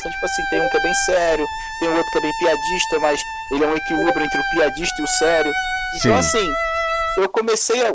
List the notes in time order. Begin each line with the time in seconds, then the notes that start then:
0.00 G5
1.18 A5
3.60 G5
4.80 F#5
5.99 E5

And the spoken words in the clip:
Então, tipo assim, tem um que é bem sério, tem um outro que é bem piadista, mas ele é um equilíbrio entre o piadista e o sério. Sim. Então, assim, eu comecei a.